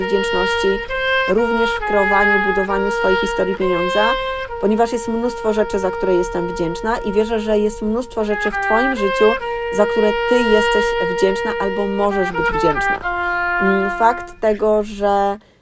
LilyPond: \new Staff \with { instrumentName = "oboe" } { \time 4/4 \tempo 4 = 134 ais'2 c''4 ais'4 | gis'2 ais'2 | c''2 ais'2~ | ais'1~ |
ais'2~ ais'8 gis'8 g'4 | c''4 ais'2.~ | ais'2. g'8 ais'8 | a'8 g'8 f'2. | }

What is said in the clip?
wdzięczności, również w kreowaniu, budowaniu swojej historii pieniądza, ponieważ jest mnóstwo rzeczy, za które jestem wdzięczna i wierzę, że jest mnóstwo rzeczy w Twoim życiu, za które Ty jesteś wdzięczna albo możesz być wdzięczna. Mm, fakt tego, że